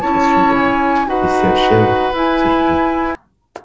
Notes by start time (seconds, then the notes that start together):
0.00 C#4 E4 C#5 A5
0.55 G#5
1.06 D#4 F#4 B4 F#5
2.12 E4 G#5